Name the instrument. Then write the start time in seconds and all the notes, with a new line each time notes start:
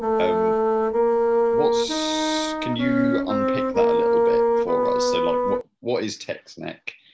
bassoon
0.00 A3
0.92 A#3
1.87 D#4
2.78 C#4
3.28 C4
3.73 A#3
4.65 B3